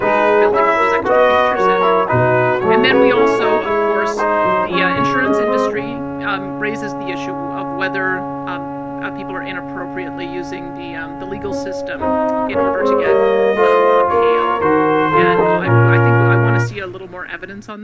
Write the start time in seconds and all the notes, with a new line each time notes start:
0.00 G#3 D#4 G#4 B4
0.49 C#4 E4 E5
0.76 A#4
1.04 B3 F#4 B4 D#5
1.54 F#3 A#4 C#5
1.81 E4
2.07 B2 D#4 F#4 B4
2.59 F#3 A3 C#5
2.88 G#3 B3
3.12 A3 C#4 E4
3.38 D#4 F#4
3.64 G#3 E4 G#4
4.17 D#4 C5
4.44 F#3
4.68 F3 C#4 C#5
4.95 C#3
5.23 G#3 D#5
5.46 C4
5.72 C#3 C#4 F5
11.48 C#4
11.99 C4 D#4
12.50 A#3 C#4 C#5
12.77 G#3 C4
13.02 G3 A#3 D#5
13.55 A3 F4 C5
14.08 A#3 A#4 C#5
14.60 D#3 F#4 C5
15.10 F3 F4 A4
15.40 D#4
15.62 A#2 C#4 F4 A#4